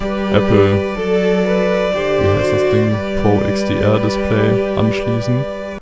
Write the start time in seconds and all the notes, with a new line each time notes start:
0.00 G3 G4 B4 D5
0.95 F#3 A4
1.45 B4
1.93 D3 G4 C5
2.39 F#4
2.89 G3 G4 B4